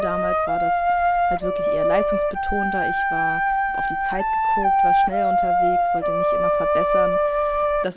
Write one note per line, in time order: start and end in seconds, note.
0.00 0.46 D#5
0.46 1.38 F5
1.40 2.32 D5
2.33 4.17 G5
4.17 4.63 A5
4.63 5.09 G5
5.10 6.01 F5
6.01 7.84 D5